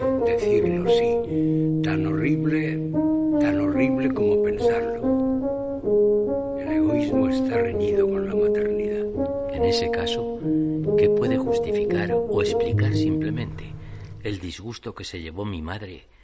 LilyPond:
\new Staff \with { instrumentName = "tuba" } { \time 4/4 \tempo 4 = 144 c'8 ais8 gis8 f8 ais4 dis4~ | dis2. dis'4 | d'4 c'4 gis4 ais4 | c'4 cis'4 gis4 cis'4 |
dis'8 d'8 c'4 ais8 gis8 g4 | gis2 cis'4 ais4~ | ais4 dis4 gis4 c'8 ais8 | gis8 f8 ais8 gis8 ais8 gis,8 dis4 | }